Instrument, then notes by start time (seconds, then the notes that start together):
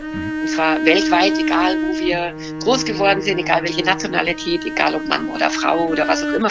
cello
0.00 D#4
2.12 D#3
4.28 D#4
5.88 D4